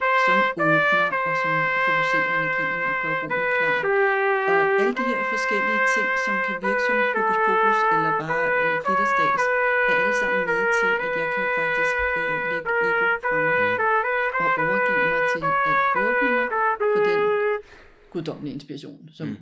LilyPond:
\new Staff \with { instrumentName = "trumpet" } { \time 4/4 \tempo 4 = 109 c''4 d''4 c''2~ | c''2 b'4 g'4~ | g'4 c''2. | b'4 a'2 b'4 |
cis''4 b'2 ais'4 | b'2. ais'4 | b'4 a'8 b'8 c''8 b'4. | cis''4 b'4 a'8 gis'4. | }